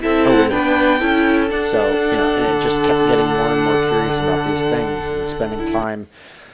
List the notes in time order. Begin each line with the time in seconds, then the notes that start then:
0.00 C4 E4 A4 E5
0.29 F#5
0.49 B3 D4 B4 G5
0.99 C#4 E4 A4
1.49 D4 F#5
2.47 D3
5.59 E4